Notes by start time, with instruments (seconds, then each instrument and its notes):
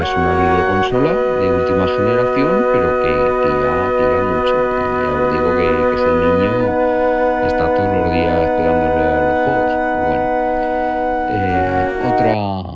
0.00 cello A#3, horn F#4, flute C#5 F#5
0.90 cello B3, flute B4 D#5
6.44 horn D#4
6.65 flute F#5
11.48 cello A#3, horn C#4, flute F#4
11.94 horn D#4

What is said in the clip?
es una videoconsola de última generación, pero que tira, tira mucho. Y ya os digo que, ese niño está todos los días pegándole a los juegos. Pues bueno. Eh, otra,